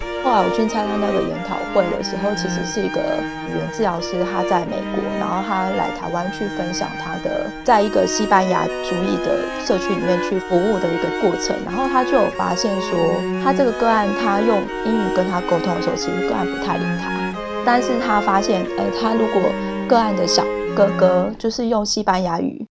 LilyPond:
<<
  \new Staff \with { instrumentName = "violin" } { \time 4/4 \tempo 4 = 90 d''4 dis''4 f''4 g''4~ | g''2 d''4 dis''4 | f''4 g''2~ g''8 ais''8~ | ais''8 b''8 ais''8 gis''2 fis''8~ |
fis''4. gis''4 ais''4. | gis''2 fis''2 | f''8 fis''8 gis''4 dis''4 f''8 dis''8 | cis''2 c''4 cis''4 | }
  \new Staff \with { instrumentName = "violin" } { \time 4/4 ais'4~ ais'16 g'8. ais'2~ | ais'1~ | ais'2.~ ais'8 dis''8~ | dis''2~ dis''8 cis''8 b'8 ais'8~ |
ais'4. cis''2~ cis''8~ | cis''8 dis''8 cis''8 b'8 ais'4 gis'4~ | gis'4. ais'8 c''2 | ais'2 gis'2 | }
  \new Staff \with { instrumentName = "viola" } { \time 4/4 f'4 dis'4 d'4 dis'4~ | dis'2 f'4 dis'4~ | dis'8 d'8 dis'2~ dis'8 fis'8~ | fis'4. f'8. dis'16 f'4 fis'8~ |
fis'4. f'4 fis'4.~ | fis'4 f'4 fis'4 dis'4 | cis'2 gis'8 fis'8 f'4~ | f'4 dis'2 cis'4 | }
  \new Staff \with { instrumentName = "cello" } { \time 4/4 ais4 c'4 ais8 gis8 g8 f8 | dis2 ais4 g4 | ais4 dis2~ dis8 dis'8~ | dis'8 b4. c'8 cis'8 d'8 dis'8~ |
dis'4. cis'8 b8 ais8 gis8 fis8~ | fis8 b8 cis'4 dis'4 c'4 | cis'4 f8 fis8 gis4 a4 | ais8 gis8 g4 gis4 f4 | }
>>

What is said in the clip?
后来我去参加那个研讨会的时候，其实是一个语言治疗师，他在美国，然后他来台湾去分享他的在一个西班牙主义的社区里面去服务的一个过程，然后他就有发现说，他这个个案他用英语跟他沟通的时候，其实个案不太理他，但是他发现，呃，他如果个案的小哥哥就是用西班牙语。